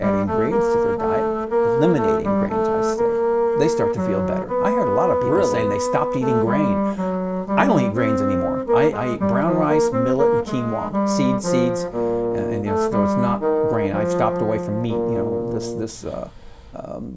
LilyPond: \new Staff \with { instrumentName = "bassoon" } { \time 4/4 \tempo 4 = 121 g8 a8 ais4 a4 ais4 | a8 g8 a4 ais2 | fis4 b2.~ | b8 a8 g4 fis4 g4 |
c'4. ais8 gis8 g8 f8 ais8 | c'8 ais8 gis4 g4 f4 | ais,4. a8 g4 dis4 | f2 ais,2 | }